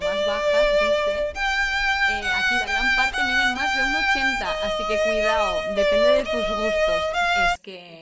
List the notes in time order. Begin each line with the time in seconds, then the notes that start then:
0.00 D5
1.34 G5
2.21 F#5
2.67 G5
3.13 F#5
3.55 G5
4.44 D#5
5.75 D5
6.25 D#5
7.13 F5